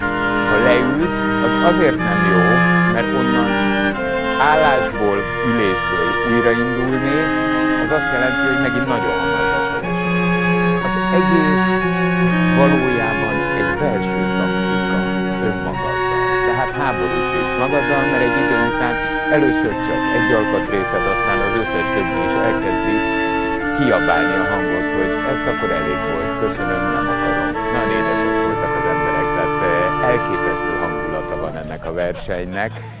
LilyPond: <<
  \new Staff \with { instrumentName = "oboe" } { \time 4/4 \tempo 4 = 61 ais'4 dis''4 d''4 dis''8 g''8 | f''4 d''2 dis''4 | f''4 fis''4 gis''4 ais''4 | gis''2 fis''2 |
ais''4 gis''2 g''4 | a''4 g''2 a''4 | f''4 e''2 d''4 | cis''4 d''2. | }
  \new Staff \with { instrumentName = "oboe" } { \time 4/4 f'4 ais'4 gis'4 ais'4 | c''4 ais'2 gis'4~ | gis'4 ais'4 cis''2~ | cis''4. b'8 ais'2 |
cis''4 dis''4 ais'2 | c''4 d''4 c''8 ais'8 a'4~ | a'2. f'8 g'8 | a'1 | }
  \new Staff \with { instrumentName = "cello" } { \time 4/4 d'4 dis'4 f'4 dis'8 d'8 | c'4 f'2 dis'4 | cis'2 gis'4 fis'4~ | fis'8 dis'8 f'4 cis'2 |
fis'2 f'4 dis'4~ | dis'4 f'4 e'2 | d'2 cis'4 d'4 | e'4 f'2. | }
  \new Staff \with { instrumentName = "cello" } { \time 4/4 gis4 g4 f4 g4 | a4 ais2 c'4 | cis'4 ais4 f4 fis4 | f4 cis4 fis2 |
fis'4 c'4 d'4 dis'4 | c'4 ais4 c'4 cis'4 | d'4 a2 ais4 | a4 d2. | }
>>